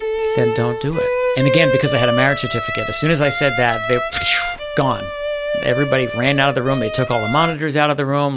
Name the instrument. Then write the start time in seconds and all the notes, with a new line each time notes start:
violin
0.00 A4
0.93 B4
1.36 C5
1.82 D5
2.27 E5
3.20 F5
3.66 E5
4.11 F5
4.58 D5
6.65 D#5
7.09 F5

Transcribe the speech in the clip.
then don't do it. And again, because I had a marriage certificate, as soon as I said that, they gone. Everybody ran out of the room. They took all the monitors out of the room.